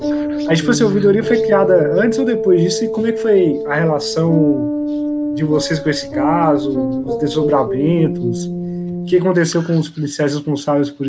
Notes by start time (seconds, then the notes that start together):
0.00 D4
0.59 D3
1.22 A3
4.26 D4
5.50 C#4
6.11 D4
6.74 C4
7.07 A#3
7.36 A3
7.65 G3
7.94 F3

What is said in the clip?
Aí, tipo assim, a ouvidoria foi criada antes ou depois disso, e como é que foi a relação de vocês com esse caso, os desdobramentos, o que aconteceu com os policiais responsáveis por